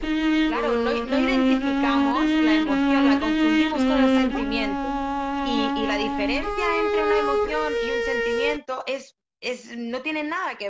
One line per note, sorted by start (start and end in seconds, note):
0.02 0.54 D#4
0.54 1.07 A#3
1.08 1.61 C4
1.61 2.14 C#4
2.14 2.66 D#4
2.66 3.19 C#4
3.20 3.74 D#4
3.75 4.28 C4
4.30 6.42 C#4
6.42 7.50 G#4
7.50 8.57 A#4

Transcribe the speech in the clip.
Claro, no, no identificamos la emoción, la confundimos con el sentimiento. Y, la diferencia entre una emoción y un sentimiento es es, no tiene nada que